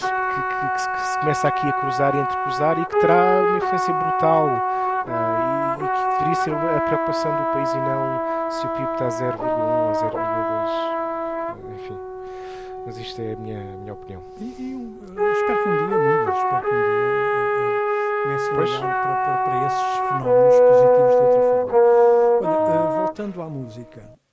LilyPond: \new Staff \with { instrumentName = "trombone" } { \time 4/4 \tempo 4 = 83 fis'1 | gis'4 fis'2 e'4 | fis'4 e'2.~ | e'4 dis'4 e'2 |
fis'1~ | fis'4 gis'4 a'8 fis'8 gis'4~ | gis'2 fis'2 | b2 ais4 dis'4 | }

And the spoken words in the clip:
que, que, que, se começa aqui a cruzar e entrecruzar e que terá uma influência brutal uh, e, e, que deveria ser uma, a preocupação do país e não se o PIB está a 0,1 ou 0,2, uh, enfim. Mas isto é a minha, a minha opinião. E, e uh, espero que um dia mude, espero que um dia uh, comecem a olhar para, para, para, esses fenómenos positivos de outra forma. Olha, uhum. voltando à música,